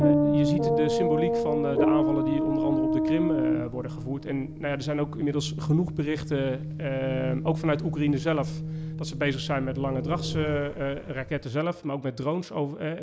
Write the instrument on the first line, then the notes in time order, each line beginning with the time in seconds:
tuba
0.00 D4
0.58 A#3
1.78 D#4
3.51 D#3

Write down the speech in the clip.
je ziet de symboliek van de aanvallen die onder andere op de Krim worden gevoerd. En nou ja, er zijn ook inmiddels genoeg berichten, ehm, ook vanuit Oekraïne zelf dat ze bezig zijn met lange drachtsraketten uh, zelf, maar ook met drones over, uh,